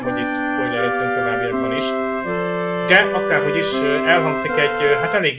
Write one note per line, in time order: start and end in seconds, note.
0.00 1.48 B3
0.00 0.75 D4
0.00 1.50 D5
0.00 0.75 G5
0.75 2.23 G4
0.75 1.49 F5
1.50 2.23 C4
1.50 2.99 C5
1.50 2.23 E5
2.23 2.97 F3
2.23 2.96 A4
2.23 3.71 D5
2.96 3.71 G3
2.96 4.44 G4
2.96 3.72 B4
3.71 4.45 C4
3.71 5.18 C5
3.71 4.45 E5
4.46 4.83 B3
4.46 5.18 A4
4.46 5.18 F5
4.85 5.18 A3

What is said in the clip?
hogy itt spoilerezzünk továbbiakban is. De akárhogy is elhangzik egy hát elég